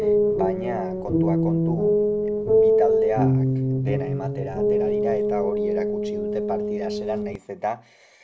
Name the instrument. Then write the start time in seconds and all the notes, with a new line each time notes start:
tuba
0.00 G#3
0.36 F#3
1.09 E3
1.76 G#3
2.46 A3
3.16 C3
3.85 C#3
4.55 G#3